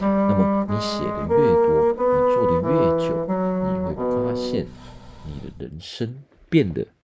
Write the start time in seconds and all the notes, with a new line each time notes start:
0.00 G3
0.67 G#3
1.28 A#3
1.97 B3
2.61 E3
3.26 F#3
3.95 B2